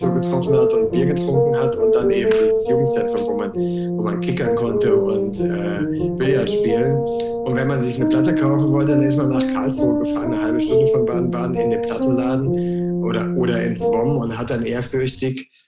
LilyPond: \new Staff \with { instrumentName = "tuba" } { \time 4/4 \tempo 4 = 135 f4 a4 f4 ais4 | a8 g8 a4 ais2 | f2 ais8 gis8 g4 | f4 dis8 f8 g8 gis8 ais4~ |
ais2 dis'2 | d'4 c'4 d'4 dis'4 | a4 f4 ais4 c'4 | f2. ais4 | }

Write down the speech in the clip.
so getroffen hat und Bier getrunken hat und dann eben das Jugendzentrum, wo man, wo man kickern konnte und äh, Billard spielen. Und wenn man sich eine Platte kaufen wollte, dann ist man nach Karlsruhe gefahren, eine halbe Stunde von Baden-Baden in den Plattenladen oder, oder ins WOM und hat dann ehrfürchtig